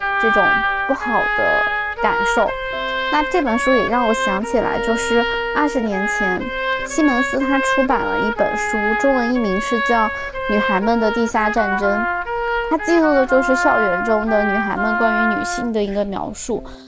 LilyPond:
\new Staff \with { instrumentName = "oboe" } { \time 4/4 \tempo 4 = 122 g'2 gis'2 | ais'4 c''2 cis''4 | c''4 ais'2. | gis'4 c''4 cis''4 c''4 |
ais'4 gis'2 cis''4~ | cis''4 c''4 ais'4 gis'8 fis'8 | f'4 ais'4 gis'8 fis'8 f'4~ | f'4 g'4 f'2 | }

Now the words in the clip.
这种不好的感受。那这本书也让我想起来，就是二十年前西门斯他出版了一本书，中文译名是叫《女孩们的地下战争》。它记录的就是校园中的女孩们关于女性的一个描述，